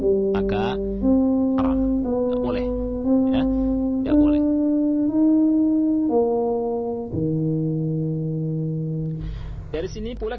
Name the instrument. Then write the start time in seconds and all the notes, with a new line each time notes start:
tuba
0.00 G3
1.01 C4
2.04 B3
3.04 C4
4.08 D4
5.08 D#4
6.09 A#3
7.12 D#3